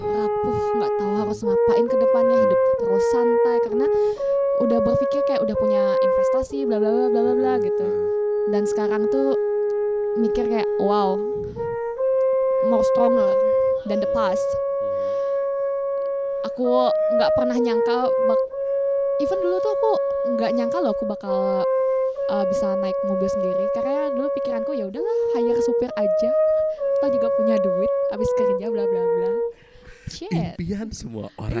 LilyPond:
\new Staff \with { instrumentName = "horn" } { \time 4/4 \tempo 4 = 65 gis'4. ais'8 c''4 ais'4 | gis'8 cis''4. c''4 gis'4~ | gis'1~ | gis'8 ais'8 c''2 cis''4~ |
cis''2 dis''4 ais'8 c''8 | cis''2. c''4 | cis''2. ais'4 | dis''4 cis''4. b'8 ais'4 | }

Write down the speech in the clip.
Rapuh nggak tahu harus ngapain ke depannya hidup terus santai karena udah berpikir kayak udah punya investasi bla bla bla bla bla bla gitu. Heeh. dan sekarang tuh mikir kayak wow more stronger than the past. Mhm. aku nggak pernah nyangka bak even dulu tuh aku nggak nyangka loh aku bakal uh, bisa naik mobil sendiri. Karena dulu pikiranku ya udahlah hire supir aja. Atau juga punya duit abis kerja bla bla bla shit Impian semua orang.